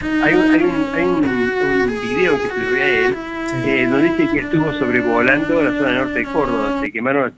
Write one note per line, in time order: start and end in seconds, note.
0.01 0.60 D#4
0.60 1.22 C#4
1.26 1.88 F#4
1.88 2.50 G#4
2.50 3.12 F#4
3.12 4.38 E4
4.39 6.24 D4
6.24 6.86 C#4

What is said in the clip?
hay, un, hay, un, hay un, video que se lo ve a él, eh, donde dice que estuvo sobrevolando la zona norte de Córdoba, donde se quemaron las